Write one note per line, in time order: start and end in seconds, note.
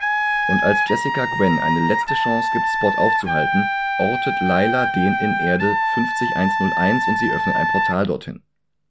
0.00 0.87 G#5
0.87 2.05 A#5
2.06 3.24 A5
3.25 5.59 G5
5.59 7.94 A5